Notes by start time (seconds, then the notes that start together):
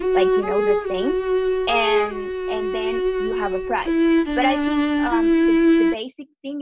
0.00 F#4
0.42 G#4
0.85 F#4
1.68 G#4
2.10 F#4
3.85 E4
4.25 D4
5.10 E4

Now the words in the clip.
like you know the same. And and then you have a price but i think um the the basic thing